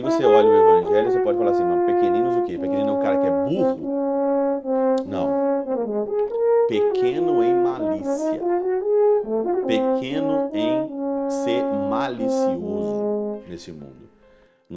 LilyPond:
\new Staff \with { instrumentName = "horn" } { \time 4/4 \tempo 4 = 143 e'8 gis'8 a'4 gis'8 fis'8 f'4~ | f'2 cis'2~ | cis'8 c'8 cis'2 c'4 | cis'4. c'16 ais16 gis8 gis'8 ais'4 |
gis'8 fis'8 f'4. dis'8 cis'8 dis'8 | f'8 fis'8 gis'4 a8 f'16 fis'16 c'4 | cis'4 dis'4 cis'2~ | cis'4 c'4 gis2 | }